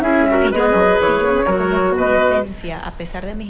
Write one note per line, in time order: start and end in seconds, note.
0.00 0.49 C#4
0.00 0.26 E4
0.00 0.26 G#4
0.00 0.48 E5
0.29 0.53 F#4
0.29 0.51 A#4
0.51 0.73 G#3
0.51 1.47 G#4
0.51 1.45 B4
0.51 1.00 D#5
0.73 0.97 F#3
1.00 1.23 E3
1.00 1.96 C#5
1.23 1.46 C#3
1.45 1.94 F#3
1.45 2.43 F#4
1.45 1.93 A#4
1.95 2.43 B2
1.95 2.44 B4
1.95 2.45 D#5